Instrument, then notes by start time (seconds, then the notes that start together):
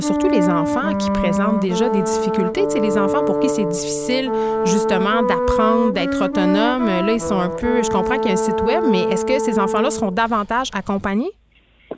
bassoon
0.00 D4
0.81 G3
1.68 A3
2.53 D3
4.24 A3
5.08 B3
5.92 C#4
6.31 D4
6.78 E4
7.18 E3
7.61 A3